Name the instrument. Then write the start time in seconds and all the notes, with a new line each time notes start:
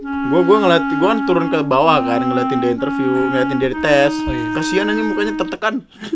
clarinet
0.00 C#4
1.83 C4
2.76 C#4
3.70 D#4